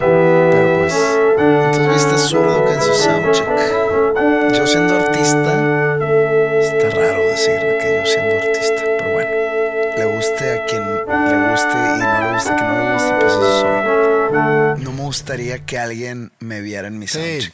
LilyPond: <<
  \new Staff \with { instrumentName = "trumpet" } { \time 4/4 \tempo 4 = 130 e''2. fis''4~ | fis''4 e''2.~ | e''4 fis''2.~ | fis''4 e''2.~ |
e''1~ | e''1 | fis''2 a''8 g''16 a''16 fis''4~ | fis''4 e''2 fis''4 | }
  \new Staff \with { instrumentName = "horn" } { \time 4/4 g'2 a'2~ | a'4 gis'8 a'8 b'8 gis'8 a'4~ | a'1~ | a'1~ |
a'1~ | a'1~ | a'1 | b'2 a'2 | }
  \new Staff \with { instrumentName = "trombone" } { \time 4/4 b2 cis'4 d'4 | cis'4 b4 e'8 d'8 cis'8 d'8 | e'8 cis'8 d'2.~ | d'4 cis'2.~ |
cis'1~ | cis'1 | d'2 e'4 d'4~ | d'2 cis'4 a4 | }
  \new Staff \with { instrumentName = "tuba" } { \time 4/4 e2 a4 d4~ | d4 e8 fis8 gis8 e8 a8 b8 | cis'8 a8 d'2 d4~ | d4 a2.~ |
a1~ | a1 | d'2 cis'4 d'8 cis'8 | b8 a8 g4 a4 d4 | }
>>